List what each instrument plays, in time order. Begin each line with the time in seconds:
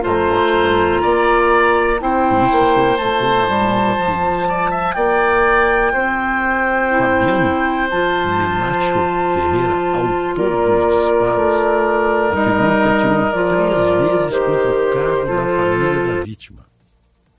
0.00 bassoon A3, clarinet F4, oboe C5, flute A#5
1.02 bassoon A#3, oboe D5
2.00 bassoon C4, clarinet E4, oboe C5, flute G5
2.51 bassoon A#3
2.97 bassoon A3, clarinet F4, flute A5
3.48 bassoon G3
3.97 bassoon F3
4.48 oboe D5
4.70 oboe E5
4.92 bassoon A#3, oboe D5, flute G5
5.92 bassoon C4, oboe C5
6.90 clarinet E4
7.89 bassoon F3, clarinet F4, flute A5
10.36 bassoon A#3, oboe A#4, flute D5
11.34 bassoon A3
12.32 bassoon G3, clarinet D#4, flute D#5
13.32 bassoon F3, clarinet F4, flute D5
14.28 bassoon D#3, clarinet G4, flute C5
15.26 bassoon F3, clarinet F4, oboe A4